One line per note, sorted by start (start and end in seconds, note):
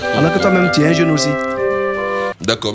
0.00 0.78 B3
0.00 1.96 G4
0.00 1.17 D5
0.00 0.40 G5
0.40 0.79 F5
0.78 1.56 C4
0.78 1.56 E5
1.17 1.95 C5
1.56 2.32 G3
1.56 2.32 D5
1.96 2.32 F4
1.96 2.32 B4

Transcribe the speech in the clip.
Alors que toi-même, tu es un jeune aussi. D'accord.